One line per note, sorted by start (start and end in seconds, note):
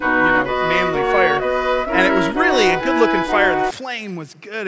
0.00 0.45 B2
0.00 0.43 D#4
0.00 0.44 F#4
0.00 0.45 B4
0.44 0.92 B3
0.44 1.84 F#4
0.44 0.91 B4
0.44 0.93 D#5
0.92 1.39 A#3
0.92 1.41 C#5
0.92 1.39 F#5
1.39 1.86 B3
1.39 1.87 B4
1.39 1.84 D#5
1.84 2.32 C#4
1.84 2.32 E4
1.84 2.34 A#4
1.84 2.31 E5
2.32 2.80 D#4
2.32 2.78 F#4
2.32 3.71 B4
2.32 2.79 F#5
2.79 3.26 E4
2.79 3.27 E4
2.79 3.26 G#5
3.26 3.71 D#4
3.26 3.71 F#4
3.26 3.71 F#5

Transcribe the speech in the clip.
you know, manly fire. And it was really a good looking fire. The flame was good.